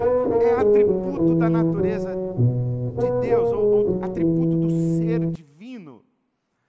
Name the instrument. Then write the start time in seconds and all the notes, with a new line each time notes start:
tuba
0.00 B3
0.29 A#3
0.59 G#3
0.86 F#3
1.17 E3
1.77 F#3
2.37 B2
2.97 B3
3.28 A#3
3.55 G#3
3.86 F#3
4.16 E3